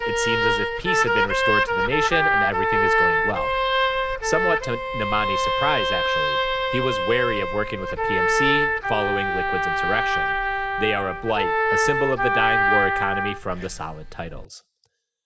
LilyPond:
\new Staff \with { instrumentName = "oboe" } { \time 4/4 \tempo 4 = 143 ais'2 a'8 ais'8 c''4 | ais'8 a'8 g'4 a'2 | c''2 a'4 c''4~ | c''1~ |
c''2. a'4~ | a'4 g'2.~ | g'2. a'4~ | a'4 g'2. | }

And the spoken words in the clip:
it seems as if peace had been restored to the nation and everything is going well. Somewhat to Nemani's surprise, actually, he was wary of working with a PMC following Liquid's insurrection. They are a blight, a symbol of the dying war economy from the solid titles.